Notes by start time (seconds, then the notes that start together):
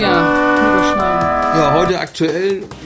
0.00 B3 D4 F#4 D5
0.94 G#3 B3 E4